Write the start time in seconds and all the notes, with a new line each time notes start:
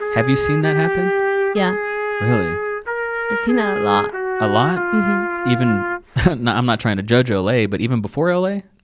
0.00 G#4
0.62 G4
1.55 G#4
2.86 A#4
3.48 G#4
4.13 F#4
4.75 F4